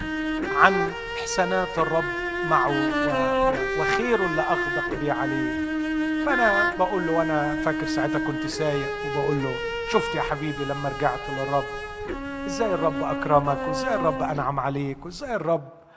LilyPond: \new Staff \with { instrumentName = "cello" } { \time 4/4 \tempo 4 = 134 dis'4 g'4 ais'2 | f'2 dis'8 d'8 c'4 | g'4 f'2 dis'4~ | dis'2 f'4 dis'4~ |
dis'2. gis'4~ | gis'4 ais'2 gis'4~ | gis'2. cis'4~ | cis'2 c'2 | }